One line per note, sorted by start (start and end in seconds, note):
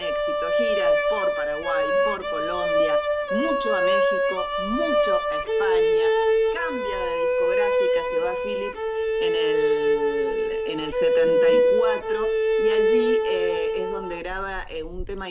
0.00 1.63 D5
1.63 2.17 C#5
2.21 3.27 D5
3.27 4.36 C#5
4.36 5.45 D5
5.46 6.56 A4
6.56 8.74 B4
8.74 10.91 A4
10.91 12.00 B4
12.00 14.18 A4